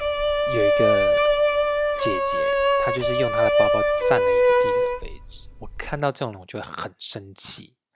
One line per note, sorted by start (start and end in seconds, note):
0.00 1.98 D5
1.98 2.98 C#5
3.00 4.00 D5
4.00 5.00 B4